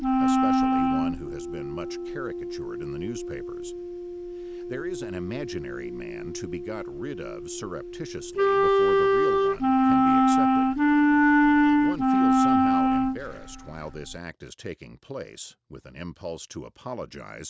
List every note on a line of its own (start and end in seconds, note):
0.00 1.16 C4
1.16 8.35 F4
8.35 9.55 G4
9.59 10.76 C4
10.76 11.96 D4
11.96 13.16 C4